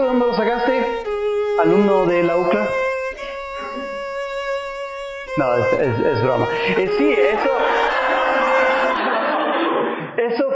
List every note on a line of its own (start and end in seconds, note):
0.00 1.05 A#4
1.05 2.09 G#4
2.09 3.14 C5
3.17 5.27 C#5
5.27 5.79 C5
5.83 6.85 A#4
6.85 7.37 G#4
7.39 7.90 A#4
7.90 8.95 C5